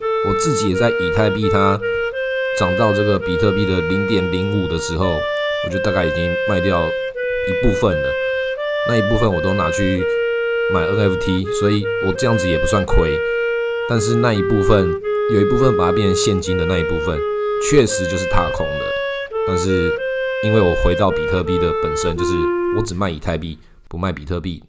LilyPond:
\new Staff \with { instrumentName = "clarinet" } { \time 4/4 \tempo 4 = 84 a'4 ais'4 a'8 ais'8 c''4~ | c''8 ais'2~ ais'8 d''4 | c''2 b'4 c''4 | d''4 c''4 ais'2 |
gis'8 ais'8 c''4 ais'4. gis'8 | g'4 gis'2 ais'4 | gis'4 c''4 cis''4 a'8 ais'8 | c''4. ais'8 a'4 f'4 | }